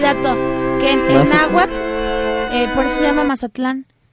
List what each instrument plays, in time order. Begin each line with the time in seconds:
0.00 cello C3, viola E4, violin G4 C5
0.84 cello C4
1.27 cello B3
1.67 cello A3, violin C5 F#5
2.48 cello B3, viola D#4, violin B4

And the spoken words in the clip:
dato, que en, en náhuatl, eh, por eso se llama Mazatlán.